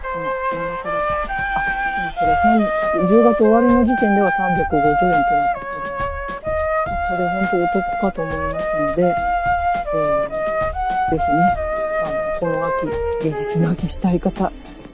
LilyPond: \new Staff \with { instrumentName = "flute" } { \time 4/4 \tempo 4 = 140 c''2 d''4 g''4~ | g''4 f''4 dis''4 d''4 | c''4 g''2 f''4~ | f''4 cis''2 dis''4 |
f''2. cis''4 | dis''4 f''2 d''4 | dis''4 fis''4 f''4 dis''4~ | dis''4 c''4 ais'4 gis'4 | }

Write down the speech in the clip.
今、円高だった。あ、今これ10月終わりの時点では350円となっております。これ本当お得かと思いますので、えー、ぜひね、あの、この秋、芸術の秋したい方、